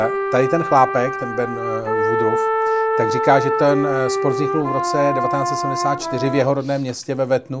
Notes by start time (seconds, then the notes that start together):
0.00 G4
1.85 A4
3.68 G4
4.63 F4
6.00 E4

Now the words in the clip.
tady ten chlápek, ten Ben e, Woodruff, tak říká, že ten sport vznikl v roce 1974 v jeho rodném městě ve Vetnu